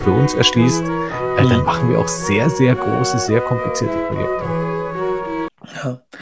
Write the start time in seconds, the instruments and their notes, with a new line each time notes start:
0.00 double bass B3, viola D#4, saxophone F#4, flute B4
0.55 double bass E3, viola E4, saxophone G#4
0.82 saxophone A#4, flute C#5
1.08 double bass B2, viola F#4, saxophone B4, flute D#5
1.64 double bass E3, viola G#4, flute C#5
2.18 double bass F#3, viola F#4, saxophone A#4
2.73 double bass A#3, saxophone C#5, flute F#5
3.27 double bass B3, saxophone B4, flute D#5
3.58 double bass A#3
3.82 double bass G#3, viola E4, flute E5
4.13 double bass F#3, viola F#4, flute D#5
4.40 double bass E3, viola G#4, flute C#5
4.94 double bass F#3, viola F#4, saxophone A#4
5.25 viola E4